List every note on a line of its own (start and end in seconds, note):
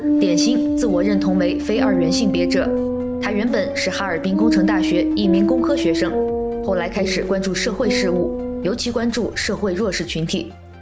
0.00 1.74 D4
1.74 2.61 C4
2.62 3.47 B3
3.47 4.31 C#4
4.31 5.18 D#4
5.23 6.09 E4
6.09 6.94 A#3
6.94 7.81 F#3
7.83 8.70 B3